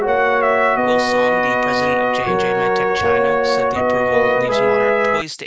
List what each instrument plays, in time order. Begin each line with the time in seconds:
0.00 tuba A#3, trombone F#4, horn C#5
0.07 trumpet F#5
0.41 trumpet E5
0.76 tuba B3, horn B4, trumpet D#5
2.25 tuba F#3, horn A#4, trumpet C#5
3.00 tuba A#3, horn C#5
3.73 tuba B3, horn B4, trumpet D#5
4.10 tuba A#3
4.48 tuba G#3, trombone G#4, trumpet E5